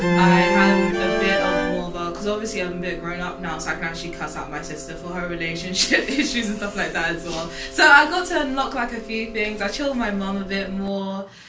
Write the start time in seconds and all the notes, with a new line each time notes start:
0.00 F3 F4 C5 A5
0.45 G3
0.91 A3 D5 G5
1.37 B3 D4
1.80 C4 G4 C5 E5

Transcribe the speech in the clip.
I have a bit of more of a, because obviously I'm a bit grown up now, so I can actually cuss out my sister for her relationship issues and stuff like that as well. So I got to unlock like a few things. I chilled my mum a bit more